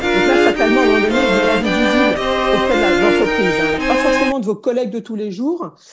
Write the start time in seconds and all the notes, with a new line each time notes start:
0.00 D4 F4 A#4 F5
0.27 G#4
0.54 D#4 G4 G5
1.08 A3 C5 F5
1.61 B3 D4 D5 G5
2.15 C4 G4 C5 D#5
2.69 D4 F4 F5
2.99 A#4
3.24 D#4 G5
3.77 C4 C5 G#5